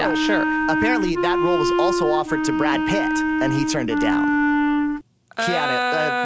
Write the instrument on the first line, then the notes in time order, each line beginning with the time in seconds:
clarinet
0.00 D#4
1.12 F4
2.25 D#4
3.87 D4